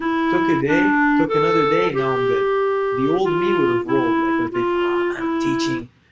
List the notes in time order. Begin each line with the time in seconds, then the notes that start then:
0.00 E4
0.65 D4
1.27 A4
1.92 G4
3.23 F4
3.85 E4
4.51 F4
5.16 E4